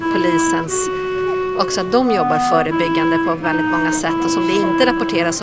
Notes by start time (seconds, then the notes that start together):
0.00 E4
0.66 F#4
2.03 B3
2.68 E4
3.40 D#4
4.02 E4